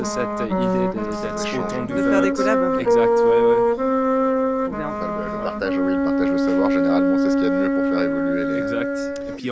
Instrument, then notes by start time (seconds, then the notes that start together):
bassoon
0.00 G#3
0.48 F#3
0.95 G#3
1.87 C#4
2.36 C4
2.83 A#3
3.76 C4
4.71 G#3
5.61 C#4